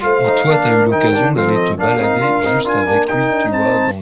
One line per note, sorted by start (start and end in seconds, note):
0.00 0.46 A3
0.00 0.22 F4
0.00 0.47 C5
0.00 0.90 F5
0.26 0.48 D#4
0.48 0.92 A#3
0.48 0.90 D4
0.48 1.32 A#4
0.90 1.34 D#3
0.90 1.12 D#4
0.90 1.34 G5
1.14 1.35 D4
1.32 1.77 F3
1.32 1.77 C4
1.32 1.76 A4
1.32 1.54 F5
1.54 1.76 D#5
1.77 1.97 A#3
1.77 1.99 D4
1.77 3.51 A#4
1.77 2.66 F5
1.97 2.19 C4
1.97 2.21 D#4
2.21 2.43 D4
2.21 2.42 F4
2.43 2.64 C4
2.43 2.65 D#4
2.64 2.86 D4
2.64 2.85 F4
2.64 3.07 G#5
2.85 3.08 A#3
2.85 3.07 D4
3.07 3.29 D#4
3.07 3.91 D#4
3.07 3.50 G5
3.29 3.51 D4
3.51 3.91 C4
3.51 3.91 C5
3.51 3.91 A5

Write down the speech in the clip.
et toi tu as eu l'occasion d'aller te balader juste avec lui, tu vois, dans